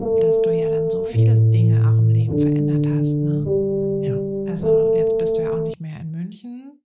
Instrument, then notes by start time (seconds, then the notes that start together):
tuba
0.00 A3
1.13 A2
2.30 D3
3.45 G3
4.62 A3